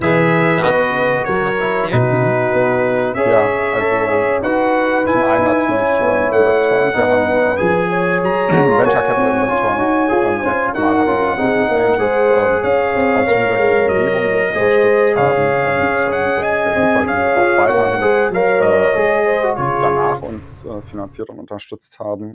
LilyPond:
<<
  \new Staff \with { instrumentName = "trumpet" } { \time 4/4 \tempo 4 = 95 e''4 dis''4 cis''4 b'4~ | b'4 e''2 fis''4 | gis''2 fis''2 | gis''4 ais''4 gis''2~ |
gis''4 fis''2. | f''2 dis''2 | f''4. fis''8 gis''4 f''4 | fis''4 f''8 dis''4. cis''4 | }
  \new Staff \with { instrumentName = "horn" } { \time 4/4 b'2 ais'4 fis'4~ | fis'4 cis''2 b'4~ | b'4 cis''2 b'4~ | b'8 cis''2.~ cis''8~ |
cis''8 c''8 ais'4 gis'8 ais'8 c''4 | cis''2. c''4 | cis''2 dis''4 cis''4~ | cis''8 c''8 cis''4. c''8 gis'4 | }
  \new Staff \with { instrumentName = "trombone" } { \time 4/4 gis'4 fis'4. e'8 dis'4~ | dis'4 gis'4 a'8 gis'8 fis'4 | e'2. dis'4 | gis'4. fis'16 f'16 fis'4 f'8 fis'8 |
gis'8 f'8 fis'8 f'8 dis'4 gis'4~ | gis'4 ais'2 gis'4~ | gis'1 | fis'8 gis'8 ais'4 gis'8. fis'16 f'4 | }
  \new Staff \with { instrumentName = "tuba" } { \time 4/4 e4 b4 fis4 b,4 | b4 cis'2 dis'4 | e'8 dis'8 cis'8 b8 a4 b4 | f4 fis8 gis8 ais8 c'8 cis'8 dis'8 |
f'8 cis'8 dis'8 cis'8 c'8 ais8 gis4 | cis'8 c'8 ais8 gis8 fis4 gis4 | cis4 cis'4. c'8 cis'8 f'8 | ais8 gis8 fis4 gis4 cis4 | }
>>